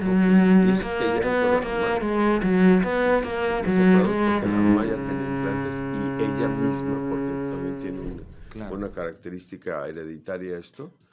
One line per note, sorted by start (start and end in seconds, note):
0.00 0.81 F#3
0.81 1.22 A#3
1.23 1.62 B3
1.62 2.01 A#3
2.01 2.41 G#3
2.42 2.83 F#3
2.83 3.23 B3
3.23 3.63 A#3
3.66 4.05 F#3
4.05 4.42 G#3
4.42 4.82 G#2
4.83 8.06 C#3